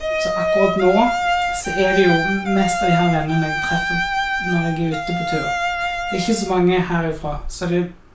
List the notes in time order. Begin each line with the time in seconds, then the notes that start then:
0.00 D#5
0.79 F5
1.64 G5
2.45 F5
3.27 G5
4.91 F5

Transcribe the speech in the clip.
Så akkurat nå så er det jo mest av de her vennene jeg treffer når jeg er ute på tur. Det er ikke så mange herifra, så det,